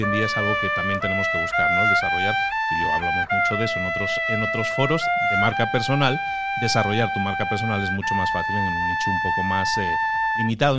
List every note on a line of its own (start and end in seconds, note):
0.01 1.00 D5
1.00 1.50 E5
1.51 2.01 F5
2.01 2.50 G5
2.50 3.00 A5
3.01 3.26 G5
3.29 3.52 F5
3.52 5.00 E5
5.00 5.50 F5
5.50 8.00 G5
8.01 10.50 A5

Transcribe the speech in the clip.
en día es algo que también tenemos que buscar, ¿no? Desarrollar, tú y yo hablamos mucho de eso en otros, en otros foros de marca personal, desarrollar tu marca personal es mucho más fácil en un nicho un poco más eh, limitado